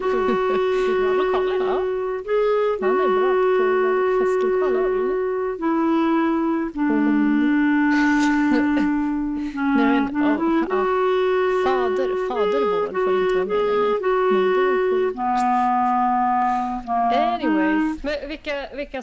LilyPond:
\new Staff \with { instrumentName = "clarinet" } { \time 4/4 \tempo 4 = 107 fis'1 | gis'4 fis'2.~ | fis'2 e'2 | d'1~ |
d'4 cis'4 d'8 e'8 fis'4~ | fis'2 gis'4 fis'4 | gis'4 fis'2 b4~ | b2 ais4 dis'4 | }